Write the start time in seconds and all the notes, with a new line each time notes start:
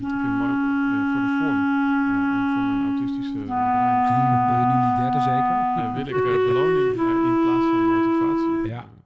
0.00 C#4
3.46 B3
6.09 F#4
6.95 E4